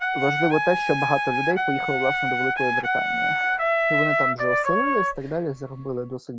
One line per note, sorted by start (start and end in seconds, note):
0.00 0.51 F#5
0.51 1.54 G#5
1.55 2.56 F#5
2.56 2.82 G#5
2.83 3.58 F#5
3.58 4.36 E5
4.38 4.64 D5
4.64 5.16 C#5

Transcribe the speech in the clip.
Важливо те, що багато людей поїхали власне до Великої Британії і вони там вже оселились, так далі, заробили досить